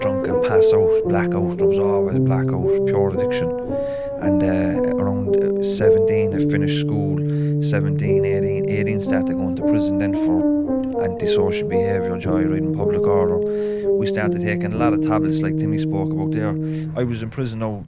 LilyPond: \new Staff \with { instrumentName = "tuba" } { \time 4/4 \tempo 4 = 114 c'8 b8 a4 f4 g4 | c4 g4 b4 cis'4 | d'4 b4 g4 a4 | d2.~ d16 g8.~ |
g4~ g16 c'4 d'4 dis'8 d'16~ | d'16 c'8 ais8 gis4 ais4 dis8.~ | dis16 gis2 g8. f4 | dis1 | }